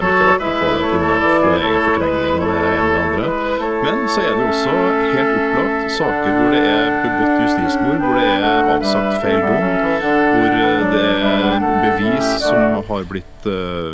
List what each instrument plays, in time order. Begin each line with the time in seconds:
0.00 bassoon F#3, clarinet F#4, oboe A4, flute C#5
0.38 bassoon G#3, clarinet E4, oboe B4, flute E5
0.80 bassoon A3, flute C#5
1.00 oboe A4
1.19 bassoon E3, flute D5
1.41 oboe G#4
1.58 bassoon A3, oboe A4, flute C#5
1.99 bassoon G#3, oboe B4, flute B4
2.39 bassoon A3, oboe A4, flute C#5
3.20 bassoon G#3, oboe B4, flute B4
3.58 bassoon A3, oboe A4, flute C#5
4.38 clarinet C#4, flute E5
5.99 bassoon D3, clarinet D4, flute F#5
7.20 bassoon D4
7.62 bassoon C#4
7.98 bassoon B3, oboe B4, flute G5
8.39 bassoon A3, oboe F#4, flute F#5
8.79 bassoon G3, oboe B4, flute E5
9.20 bassoon A3, clarinet C#4, oboe A4
9.40 bassoon G3, clarinet B3
9.59 bassoon F#3, clarinet C#4
9.81 bassoon E3
9.99 bassoon D3, clarinet D4, flute F#5
10.60 bassoon E3
10.79 bassoon F#3, flute D5
11.19 bassoon G3, oboe B4, flute E5
11.40 flute F#5
11.50 flute G5
11.59 bassoon A3, oboe A4, flute F#5
11.98 bassoon A2, clarinet C#4, flute E5
12.19 oboe G4
12.39 bassoon D3, clarinet A3, oboe F#4, flute D5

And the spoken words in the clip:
de ikke har vært med på det pga. egen fortrengning og det ene med det andre. Men så er det jo også helt opplagt saker hvor det er begått justismord, hvor det er avsagt feil dom, hvor det er bevis som har blitt